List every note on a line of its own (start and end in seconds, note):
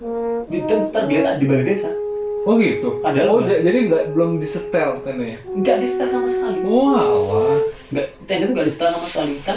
0.00 0.46 A#3
0.48 0.94 D#4
0.96 1.40 C#4
1.40 5.44 G#4
5.44 6.82 F#4
6.85 7.29 G#4
7.29 7.75 A4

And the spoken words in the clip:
di ter- tergeletak di balai desa Oh gitu. Padahal oh, enggak. jadi nggak belum disetel tendanya. nggak di setel sama sekali Wah, nggak tenda tuh nggak di setel sama sekali kan